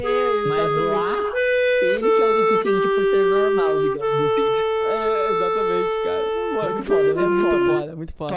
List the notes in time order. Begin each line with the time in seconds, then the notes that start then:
0.03 G#4
1.32 B4
2.00 A4
2.63 G4
3.99 A4
6.87 G4
7.14 F4